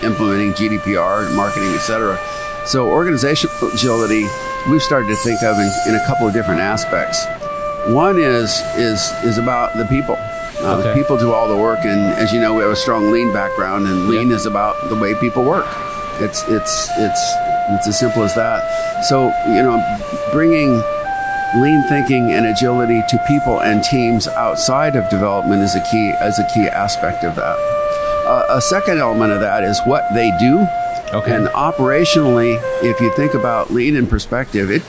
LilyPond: \new Staff \with { instrumentName = "flute" } { \time 4/4 \tempo 4 = 57 d''1 | c''4 f''4 e''4 d''4 | e''2 d''4 e''4 | c''4 d''2~ d''8 dis''8 |
f''4 e''4 f''4 d''4 | g''4 f''2 e''4 | f''2 d''4. dis''8 | f''4. dis''8 d''4 c''4 | }